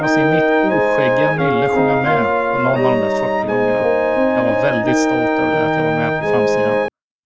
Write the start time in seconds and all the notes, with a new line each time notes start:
0.00 D#4 A#4 G5
0.68 G#3 C5 G#5
1.34 C#4 G#4 F5
1.74 C4 D#4
2.04 A#3 F4 C#5
2.75 G3 D#4 A#5
3.45 G#3 C5 G#5
3.82 A#3
4.15 C4
4.49 C#4
4.82 D#4 A#4 G5
5.50 D#3
6.21 G#3 C5 G#5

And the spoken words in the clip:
man se mitt oskäggiga nylle sjunga med på någon av de där 40 gångerna. Jag var väldigt stolt över det, att jag var med på framsidan.